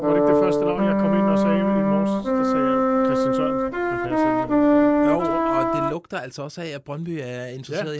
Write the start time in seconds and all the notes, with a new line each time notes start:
0.00 D3
0.76 G3
2.23 C4
3.71 F4
4.09 D#4
4.48 D4
5.18 E4